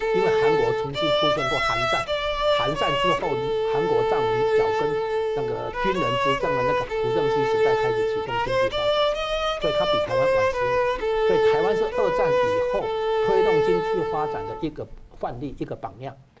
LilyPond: \new Staff \with { instrumentName = "violin" } { \time 4/4 \tempo 4 = 131 a'2 d''4 e''4~ | e''8 d''4. cis''4 a'4~ | a'1~ | a'8 b'8 cis''4 b'4 a'4~ |
a'2 ais'8 c''8 d''4 | dis''4 d''4 c''4 b'4 | a'2 b'2 | a'1 | }